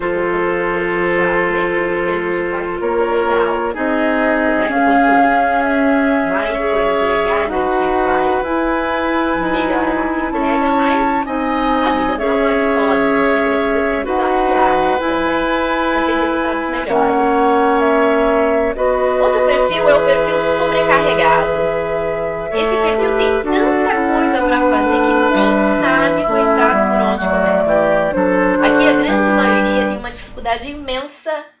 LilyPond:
<<
  \new Staff \with { instrumentName = "flute" } { \time 4/4 \tempo 4 = 64 c''2. cis''4 | dis''4 f''4 e''2 | fis''4 gis''2 a''4 | gis''4 e''2 fis''4 |
gis''2 fis''4 e''4 | dis''4 e''2.~ | e''4 fis''2 e''4~ | e''4 d''4 c''4 b'4 | }
  \new Staff \with { instrumentName = "oboe" } { \time 4/4 a'2. ais'4 | gis'2. cis''4 | b'2. cis''4 | dis''4 cis''2 b'4~ |
b'2 cis''2 | b'1 | cis''8 b'8 a'4 b'2 | e'4 fis'8 g'8 a'8 fis'8 g'4 | }
  \new Staff \with { instrumentName = "clarinet" } { \time 4/4 f'1 | dis'4 cis'2 gis'4 | fis'4 e'2. | dis'4 gis'2 fis'4 |
e'2 cis'2 | fis'4 gis'2. | a'8 g'8 fis'8 e'8 d'2 | cis'8 b8 a4 d'2 | }
  \new Staff \with { instrumentName = "bassoon" } { \time 4/4 f2. ais4 | c'4 cis'2. | dis'4 e'4 dis'4 cis'4 | c'4 cis'2 dis'4 |
e'2 ais2 | b4 e2. | a4 d'8 cis'8 b8 a8 g8 e8 | a8 g8 fis8 e8 fis8 d8 g4 | }
>>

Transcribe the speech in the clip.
de conforto porque achou chato. Nem tudo que a gente faz tem que ser legal. Apesar que quanto mais coisas legais a gente faz, melhor a nossa entrega, mais a vida não é um mar de rosas, a gente precisa se desafiar, né, também, para ter resultados melhores. Outro perfil é o perfil sobrecarregado. Esse perfil tem tanta coisa para fazer que nem sabe, coitado, por onde começa. Aqui a grande maioria tem uma dificuldade imensa